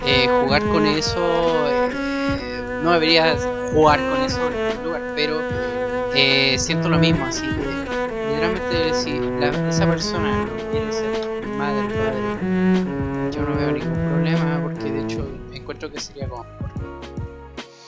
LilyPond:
\new Staff \with { instrumentName = "cello" } { \time 4/4 \tempo 4 = 126 b4 gis4 ais4 b4 | cis'4 b2. | c'4 b8 a8 b2~ | b2 e4 e'8 dis'8 |
cis'8 b8 a4 b4 b,4 | e4 gis4 a2 | gis4 a8 gis8 fis4 cis4 | d4 e2 a,4 | }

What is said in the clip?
eh, jugar con eso, eh, no deberías jugar con eso en primer lugar, pero eh, siento lo mismo, así que literalmente si la- esa persona no quiere ser madre, padre, yo no veo ningún problema porque de hecho encuentro que sería como...